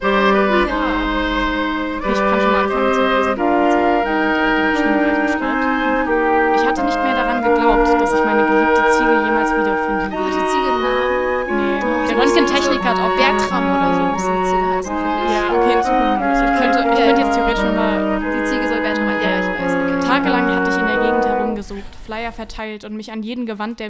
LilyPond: <<
  \new Staff \with { instrumentName = "flute" } { \time 4/4 \tempo 4 = 89 d''4 c''2 d''4 | dis''4 f''4 g''2 | gis''4 g''4 f''2 | g''2. ais''4 |
gis''2. ais''4 | gis''4 ais''4 gis''4 fis''4 | f''2 dis''4 b'4~ | b'4 cis''4 ais'4 b'4 | }
  \new Staff \with { instrumentName = "oboe" } { \time 4/4 c''8 b'8 c''2 b'4 | c''4 ais'2. | c''4 g'4 c''4 ais'4~ | ais'2. dis''4~ |
dis''4 cis''2.~ | cis''2 c''4 cis''8 dis''8 | gis'4 ais'2 gis'4~ | gis'2 fis'2 | }
  \new Staff \with { instrumentName = "clarinet" } { \time 4/4 g'8. f'16 dis'2 g'4~ | g'4 f'4 dis'2~ | dis'2. d'4 | dis'2. fis'4~ |
fis'4 f'8 dis'8 f'4 fis'4 | cis'4 fis'4 dis'8 f'4 dis'8 | cis'2 dis'2~ | dis'4 cis'2 b4 | }
  \new Staff \with { instrumentName = "bassoon" } { \time 4/4 g4 gis2 g4 | c'4 d'4 dis'4 d'4 | c'4 ais4 gis4 ais4 | dis2. dis'4 |
b4 cis'8 b8 ais8 gis8 fis8 gis8 | fis8 f8 fis4 gis4 ais8 c'8 | cis'8 c'8 ais8 gis8 g4 gis4~ | gis8 fis8 f4 fis4 dis4 | }
>>